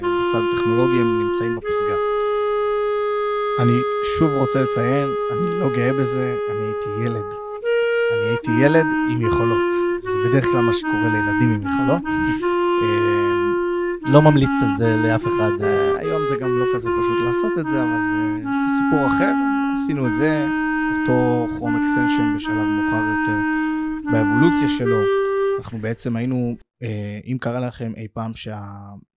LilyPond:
\new Staff \with { instrumentName = "clarinet" } { \time 4/4 \tempo 4 = 75 f'2 gis'2~ | gis'1~ | gis'4. ais'4 dis'4 f'8~ | f'8 fis'8 f'8 dis'4 cis'8 dis'8 f'8~ |
f'4. dis'8 cis'8 dis'8 f'8 g'8 | gis'8 fis'8 f'4 dis'4 cis'4~ | cis'4 dis'2 d'4 | dis'2 d'4 g'4 | }